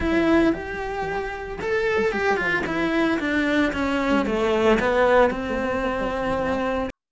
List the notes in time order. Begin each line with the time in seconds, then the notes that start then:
0.00 E4
0.52 G4
1.61 A4
2.12 G4
2.36 F4
2.66 E4
3.19 D4
3.73 C#4
4.26 A3
4.79 B3
5.30 C4